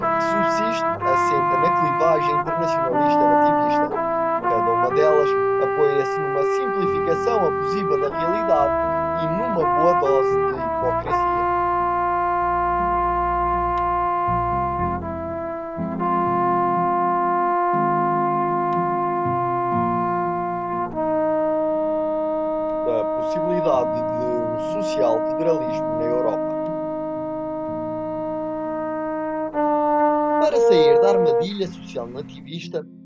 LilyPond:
\new Staff \with { instrumentName = "trombone" } { \time 4/4 \tempo 4 = 61 e'4 f'4. e'8 d'4 | e'8 f'8 g'2.~ | g'16 e'4. f'8 g'8 e'8 f'8.~ | f'2.~ f'16 e'8.~ |
e'16 f'2.~ f'8.~ | f'4~ f'16 dis'2~ dis'8.~ | dis'1~ | dis'2 d'4 ais4 | }